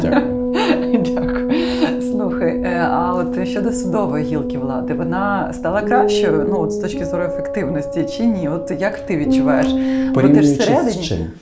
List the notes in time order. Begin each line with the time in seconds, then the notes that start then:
0.00 B3
5.80 G#3
6.92 C#4
9.25 C4